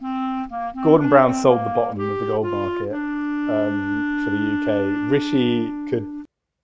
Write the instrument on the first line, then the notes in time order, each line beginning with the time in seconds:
clarinet
0.00 C4
0.49 A#3
0.73 C4
0.97 D4
1.22 C4
1.46 A#3
1.96 G4
2.40 F4
2.88 D4